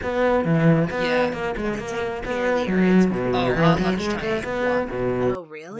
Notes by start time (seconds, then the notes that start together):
0.03 B3
0.44 E3
0.90 B3
1.32 A#3
1.56 G#3
1.78 A#3
2.25 B3
2.67 F#3
3.11 B2
3.55 E3
3.78 F#3
3.97 G#3
4.20 A3
4.44 B3
4.90 B2